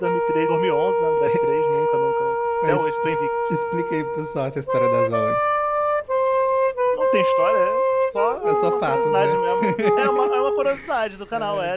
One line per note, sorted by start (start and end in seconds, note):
0.00 4.65 A#4
4.66 5.10 C5
5.10 6.03 D5
6.08 6.74 C5
6.74 6.97 B4
6.97 8.12 C5
8.12 8.36 A#4
8.39 8.85 G#4
8.87 9.78 A#4
9.78 10.71 G#4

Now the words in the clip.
2013, 2011, né, no BF3, nunca, nunca, nunca. Até Mas- hoje, tô invicto. Explica aí pro pessoal essa história das Asval aí. Não tem história, é só, É só uma fatos, curiosidade né? mesmo. É uma, é uma curiosidade do canal, é.